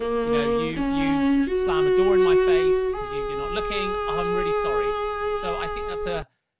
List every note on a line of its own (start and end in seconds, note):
0.00 0.73 A#3
0.76 1.47 C#4
1.47 2.93 F#4
2.93 6.22 G#4